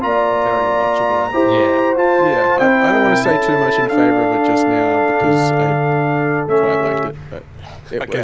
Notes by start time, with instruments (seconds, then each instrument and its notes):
0.00 tuba A#3, trombone F4, horn D5, trumpet A#5
1.32 tuba E4, trombone G4, horn C5
1.95 tuba F4, trombone F4, trumpet A5
2.59 tuba C4, trombone E4, trumpet G5
2.92 horn A#4
3.24 tuba C#4, horn A4, trumpet A5
3.89 tuba D4, trombone D4, trumpet F5
5.21 tuba D3
6.47 tuba A3, trombone C#4, trumpet E5
6.77 horn G4